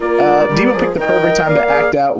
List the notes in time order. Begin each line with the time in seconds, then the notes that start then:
0.00 A#3 F4 A#4 D5
0.24 G#3
0.49 G3 G4
0.72 F3 G#4
0.97 D#3 A#4 D#5 G5
1.45 A#3 D5 F5
1.68 G#4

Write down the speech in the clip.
Uh, Deebo picked the perfect time to act out.